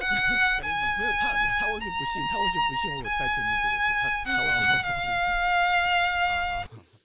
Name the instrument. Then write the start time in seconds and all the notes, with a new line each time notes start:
violin
0.00 F#5
0.62 G#5
1.80 A#5
3.04 G#5
4.25 F#5
4.83 F5